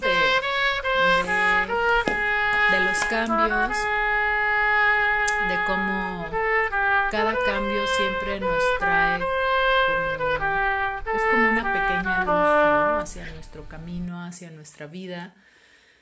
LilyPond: \new Staff \with { instrumentName = "oboe" } { \time 4/4 \tempo 4 = 147 c''4 cis''4 c''4 gis'4 | ais'4 gis'2. | e'8 fis'8 gis'2.~ | gis'2.~ gis'8 a'8~ |
a'8 g'4 a'8 b'8 c''4.~ | c''8 b'4 g'4 c''4.~ | c''4 b'8 g'4. a'4~ | a'8 g'4 fis'8 d'2 | }